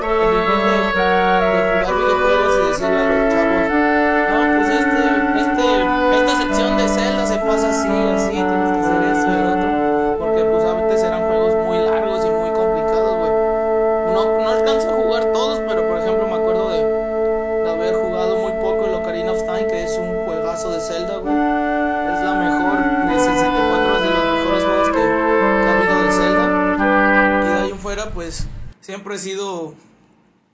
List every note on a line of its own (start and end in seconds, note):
0.00 0.45 A3
0.00 0.93 A4
0.00 1.85 C#5
0.00 0.93 E5
0.45 0.92 G3
0.93 1.86 F#3
0.93 1.85 A#4
0.93 1.39 F#5
1.39 1.86 E5
1.85 2.77 B3
1.85 2.29 F#4
1.85 2.78 B4
1.85 2.78 D5
2.29 2.75 G4
2.77 3.69 C#4
2.77 3.26 F#4
2.77 5.57 A4
2.77 3.68 E5
3.26 3.69 E4
3.68 7.38 D4
3.68 4.62 D4
3.68 6.45 F#5
4.63 5.55 C#4
5.56 6.48 B3
5.56 7.39 B4
6.48 7.39 G3
6.48 8.32 E5
7.39 7.85 A3
7.39 8.32 C#4
7.39 23.08 A4
7.86 8.32 G3
8.32 8.80 F#3
8.32 10.16 D4
8.32 10.17 F#5
8.80 9.25 E3
9.25 9.68 F#3
9.68 10.15 D3
10.16 21.23 A3
10.16 21.23 C#4
10.16 21.23 E5
21.23 22.61 D4
21.23 23.99 D4
21.23 23.99 F#5
22.61 23.07 C#4
23.07 23.53 B3
23.07 24.93 B4
23.54 24.01 A3
23.99 24.94 G#3
23.99 25.84 E4
23.99 24.46 E5
24.48 24.92 D5
24.92 25.39 A3
24.92 26.78 A4
24.92 25.84 C5
25.39 25.85 G3
25.85 26.76 F#3
25.85 27.72 D4
25.85 26.78 D5
26.76 27.68 G3
26.76 27.70 G4
26.76 27.73 B4